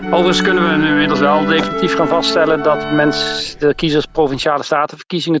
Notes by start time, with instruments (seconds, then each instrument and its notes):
0.00 cello F#3, clarinet D4 A4, oboe F#5
0.86 cello G3, clarinet B4, oboe E5
1.69 cello A3, clarinet C#4 A4
2.56 cello D3, clarinet A3, oboe F#5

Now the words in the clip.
Overigens kunnen we nu inmiddels wel definitief gaan vaststellen dat mensen, de kiezers provinciale statenverkiezingen